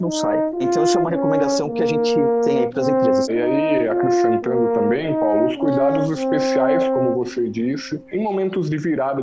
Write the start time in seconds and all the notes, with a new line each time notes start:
0.00 D#4
0.52 F4
1.07 C#4
1.65 A#3
2.73 C4
3.32 D#4
3.86 F4
4.42 A#3
4.99 D#4
5.54 C#4
6.10 C4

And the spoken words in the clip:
não saem. Então isso é uma recomendação que a gente tem aí para as empresas. E aí, acrescentando também, Paulo, os cuidados especiais, como você disse, em momentos de virada